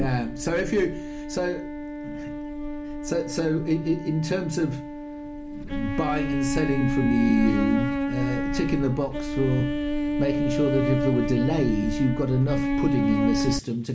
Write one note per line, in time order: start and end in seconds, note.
0.00 5.66 D4
5.69 9.08 C#4
9.12 12.46 D4
12.46 13.59 C#4